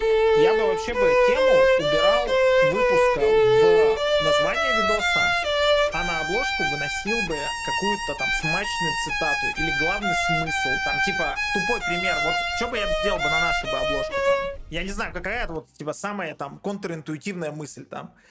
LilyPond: \new Staff \with { instrumentName = "violin" } { \time 4/4 \tempo 4 = 132 a'2 b'4 c''4 | d''4 c''4 b'4 a'4~ | a'8. d''4~ d''16 e''4 f''4 | d''4 g''2~ g''8 gis''8 |
ais''2 g''8 gis''8 ais''4 | gis''4 g''4 f''4 g''4~ | g''4 gis''4 f''2 | dis''4 f''4 dis''4 cis''4 | }